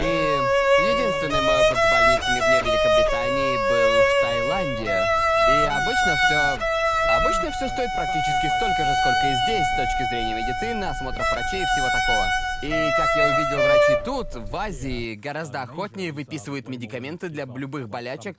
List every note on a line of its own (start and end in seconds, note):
0.01 1.29 C#5
1.29 1.73 D#5
1.75 2.18 E5
2.21 2.39 F#5
2.39 2.61 E5
2.65 3.08 D#5
3.08 4.83 C#5
4.85 5.69 E5
5.69 6.57 F#5
6.60 7.46 E5
7.46 11.19 F#5
11.19 11.36 E5
11.36 12.67 F#5
12.70 13.57 E5
13.57 14.00 D5